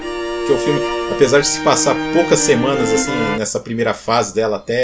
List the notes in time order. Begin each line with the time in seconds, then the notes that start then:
0.00 A#3 F4 D5 A#5
1.34 D#3 D#4 A#4 G5
2.37 D4
2.70 C4 A4 F5
3.04 D3 D4 B4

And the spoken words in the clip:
Que o filme, apesar de se passar poucas semanas assim nessa primeira fase dela até